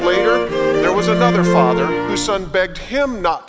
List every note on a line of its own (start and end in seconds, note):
0.00 1.39 A#3
0.00 0.47 A#3
0.00 0.46 F4
0.00 0.47 D5
0.48 0.94 D#3
0.48 0.94 G4
0.48 0.74 C5
0.74 0.82 D5
0.82 0.94 D#5
0.95 1.87 F3
0.95 2.34 F4
0.95 1.42 D5
1.43 1.88 A3
1.43 1.64 C5
1.64 2.34 A#4
1.87 2.33 A#2
1.87 2.34 D4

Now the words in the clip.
later, there was another father whose son begged him not